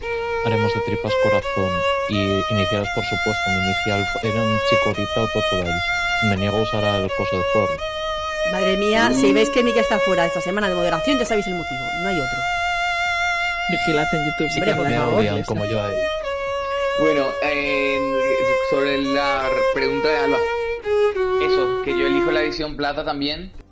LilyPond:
\new Staff \with { instrumentName = "violin" } { \time 4/4 \tempo 4 = 85 ais'4. c''8 cis''4 dis''4 | f''2 cis''4 dis''4 | f''4 dis''4 cis''4 dis''4~ | dis''4 cis''2 dis''4 |
f''1~ | f''2 dis''4 cis''4~ | cis''4 c''2 cis''8 c''8 | ais'4. gis'8 fis'4 f'4 | }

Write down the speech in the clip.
haremos de tripas corazón y iniciales por supuesto mi inicial fu- eran Chikorita o Totodile me niego a usar al coso de fuego Madre mía, si veis que Mika está fuera esta semana de moderación, ya sabéis el motivo. No hay otro. Vigilad en YouTube. si Hombre, por favor, como yo a ellos Bueno, eh, sobre la pregunta de Alba. Eso, que yo elijo la edición plata también